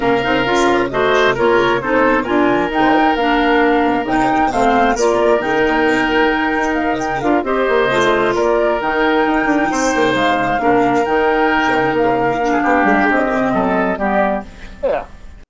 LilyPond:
<<
  \new Staff \with { instrumentName = "flute" } { \time 4/4 \tempo 4 = 133 f''2 dis''4 cis''4 | c''4 gis''4 g''4 f''4~ | f''4 g''4 f''4 d''4 | g''2. f''8 g''8 |
f''8 dis''2 d''4 g''8~ | g''2~ g''8 f''4.~ | f''8 g''2 f''4.~ | f''4 dis''2 d''4 | }
  \new Staff \with { instrumentName = "oboe" } { \time 4/4 ais'2 c''4 ais'4 | a'4 ais'2.~ | ais'2 c''4 ais'4~ | ais'1~ |
ais'8 c''2 ais'4.~ | ais'4. c''2 ais'8~ | ais'2.~ ais'8. gis'16 | g'2 a'4 g'4 | }
  \new Staff \with { instrumentName = "clarinet" } { \time 4/4 cis'8 dis'8 f'4 fis'4 f'4 | dis'4 f'4 dis'4 d'4~ | d'4 dis'4 c'4 f'4 | dis'1 |
f'8 g'4 f'2 dis'8~ | dis'2.~ dis'8 d'8~ | d'8 dis'2. d'8~ | d'4. c'4. b4 | }
  \new Staff \with { instrumentName = "bassoon" } { \time 4/4 ais8 c'8 cis'4 a4 ais4 | c'4 d'4 dis'4 ais4~ | ais4 dis'4 a4 ais4 | dis2~ dis8 dis'4. |
d'8 c'8 ais8 a4 ais4 dis8~ | dis8 dis'8 d'8 c'8 ais8 gis4 ais8~ | ais8 dis2 ais4. | b8 g8 c'4 fis4 g4 | }
>>